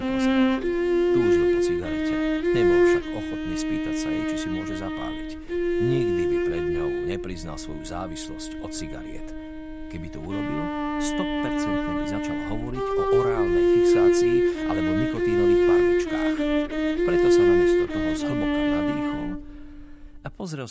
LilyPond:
\new Staff \with { instrumentName = "viola" } { \time 4/4 \tempo 4 = 99 c'4 f'2 dis'4 | f'4 dis'2.~ | dis'4 f'2. | dis'1~ |
dis'4 d'2.~ | d'4 g'4 f'2 | dis'4 f'4. dis'8 d'8 dis'8 | f'4. dis'8 d'2 | }